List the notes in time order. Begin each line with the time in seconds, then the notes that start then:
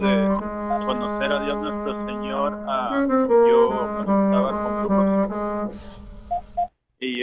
0.00 G3
0.38 G#3
2.88 C#4
3.07 C4
3.27 A#3
3.67 G#3
4.05 G3
4.47 G#3
4.87 G3
5.28 G#3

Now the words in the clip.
de conocer a Dios nuestro Señor, ah, yo consultaba con brujos y